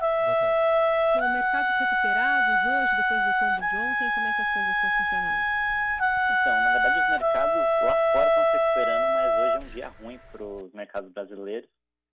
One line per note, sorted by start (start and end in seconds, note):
0.00 1.19 E5
1.19 3.59 F#5
3.59 5.99 G#5
5.99 7.19 F#5
7.19 9.59 E5